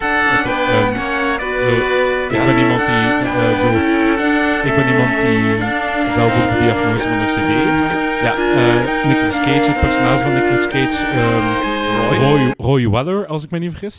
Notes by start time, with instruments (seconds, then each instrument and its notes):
0.00 cello D4, viola D4, oboe A4, trumpet F#5
0.26 cello C#4
0.43 cello B3, oboe B4, trumpet G5
0.91 cello A#3, viola C#4, oboe C#5, trumpet F#5
1.38 cello B3, viola F#4, oboe B4, trumpet D5
2.29 viola E4, oboe A4, trumpet E5
2.36 cello C#4
2.77 cello D4, viola D4, trumpet F#5
3.24 cello B3, oboe B4, trumpet G5
3.72 cello C#4, viola E4, oboe A4
4.17 viola D4, cello D4, trumpet F#5
4.65 cello A3, viola C#4, trumpet E5
5.57 viola D4, cello D4, trumpet F5
6.06 cello A#3, oboe A#4
6.27 cello C4, viola D#4
6.49 cello D4, viola F4
6.72 cello A#3, viola D4
6.98 viola D#4, cello D#4, trumpet G5
7.43 cello D#3
7.92 cello D#4
8.36 cello D4, viola F4, trumpet G#5
8.83 viola D#4, cello D#4, trumpet G5
9.30 cello A#3, viola D4, trumpet F5
9.75 cello C4, viola D#4
10.23 cello D4, viola F4
10.70 viola D#4, cello D#4, trumpet G5
10.93 cello D4
11.16 cello C4, oboe C5
11.37 cello A#3
11.62 cello G#3, trumpet G#5